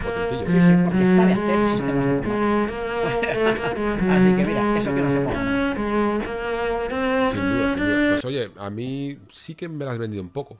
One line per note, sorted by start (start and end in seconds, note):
0.01 0.45 A#3
0.46 0.91 F3
0.91 1.34 F#3
1.34 1.78 G#3
1.78 2.23 C#3
2.24 2.68 G#3
2.68 3.34 A#3
3.34 3.56 A3
3.56 3.76 A#3
3.76 3.98 G#3
4.00 4.44 F#3
4.45 4.84 G#3
4.84 5.29 C#3
5.34 5.76 C#4
5.76 6.20 G#3
6.25 6.90 A#3
6.90 7.34 C4
7.35 7.77 C#4
7.77 8.21 D4